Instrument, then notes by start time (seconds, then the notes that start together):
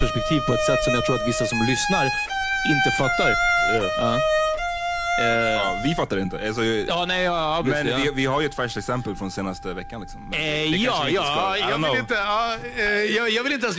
violin
0.00 D#5
1.51 G#5
2.29 G5
3.03 F5
3.80 D#5
4.57 F5
6.07 G5